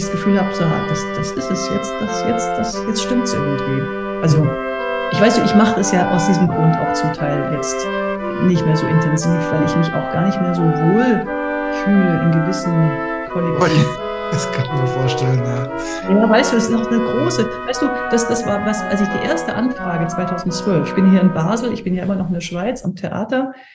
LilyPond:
<<
  \new Staff \with { instrumentName = "flute" } { \time 4/4 \tempo 4 = 88 d''2 e''4 f''4 | d''2~ d''8 e''4 f''8~ | f''8 g''4 f''4 e''4 d''8~ | d''8 c''4 d''4 e''4 fis''8~ |
fis''8 d''4 e''2 dis''8~ | dis''8 e''4 fis''4 e''4.~ | e''8 dis''2.~ dis''8 | cis''2 b'2 | }
  \new Staff \with { instrumentName = "oboe" } { \time 4/4 b'2 c''2 | b'2~ b'8 c''4.~ | c''8 b'4 a'4 g'8 c''4 | b'8 a'4 g'2 a'8~ |
a'8 g'2 a'4 b'8~ | b'2. ais'16 gis'16 ais'8~ | ais'8 b'4. fis'4 gis'4~ | gis'4 fis'8 e'8 dis'2 | }
  \new Staff \with { instrumentName = "clarinet" } { \time 4/4 g'2. a'4 | g'2.~ g'8 a'8~ | a'8 d'4 c'8 d'8 e'16 f'16 g'4 | f'8 e'4 d'4 c'4.~ |
c'8 d'4 c'8 d'8 e'4 fis'8~ | fis'8 gis'4 fis'4 gis'8 e'8 cis'8 | fis'2 b2~ | b4 ais4 fis2 | }
  \new Staff \with { instrumentName = "bassoon" } { \time 4/4 g2 c'4 f4 | g2~ g8 c'8 b8 a8~ | a8 g4 a8 b8 c'4 g8~ | g8 a4 b4 c'4 a8~ |
a8 b4 c'2 b8~ | b8 gis8 fis8 e8 dis8 cis4 fis8~ | fis8 b,4. b8 ais8 gis8 fis8 | e4 fis4 b,2 | }
>>